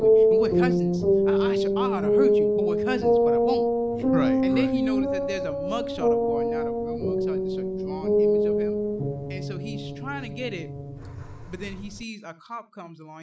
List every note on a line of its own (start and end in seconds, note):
0.00 0.50 A3
0.50 1.00 F3
1.01 2.00 G3
2.00 3.00 G#3
3.01 4.01 A#3
4.02 5.01 C4
5.01 6.00 C#4
6.00 7.00 A#3
7.03 8.02 F#3
8.02 8.99 G#3
8.99 10.99 C#3